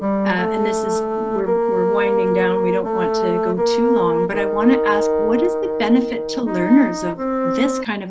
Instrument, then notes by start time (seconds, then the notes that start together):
bassoon
0.00 G3
0.36 A3
1.45 A#3
2.83 A3
3.56 A#3
4.31 D#3
6.44 D#4
7.16 C4